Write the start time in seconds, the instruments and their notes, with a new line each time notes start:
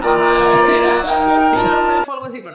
0.00 bassoon A#3, clarinet F4, oboe D5, flute A#5
1.02 bassoon D#4, clarinet D#4, oboe A#4, flute G5
1.54 clarinet F4, flute A5